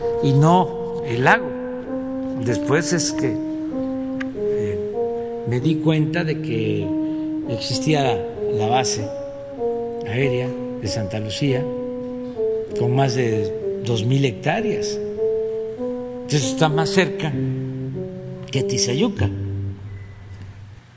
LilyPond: \new Staff \with { instrumentName = "tuba" } { \time 4/4 \tempo 4 = 97 ais2 b4 c'4 | d'4 dis'4 c'4 gis4 | ais4 dis2 dis'4 | cis'8 c'8 ais8 gis4 cis'4 ais8~ |
ais8 b4 cis'4 b4. | a8 gis4 a8 g8 fis4 gis8~ | gis8 a4 b4 c'8 g4 | c4 fis4 g4 g,4 | }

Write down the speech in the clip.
y no el lago. Después es que eh, me di cuenta de que existía la base aérea de Santa Lucía con más de dos mil hectáreas. Entonces está más cerca que Tizayuca.